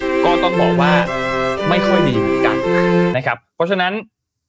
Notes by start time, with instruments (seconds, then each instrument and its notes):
0.00 cello C4, viola E4, violin G4 C5
0.51 cello F3, viola F4, violin A4
0.78 violin B4 D5
1.04 cello C3, viola G4, violin C5 E5
1.56 cello G3, violin B4 D5
1.84 viola F4
2.11 cello C3, viola E4, violin G4 C5
2.62 cello F3, viola F4, violin A4